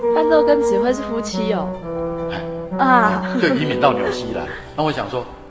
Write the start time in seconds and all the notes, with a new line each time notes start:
0.00 A#3
0.87 G#3
1.31 F#3
1.80 E3
2.69 F#3
3.57 B2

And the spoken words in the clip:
伴奏跟指挥是夫妻哦。啊，就移民到纽西兰。那我想说，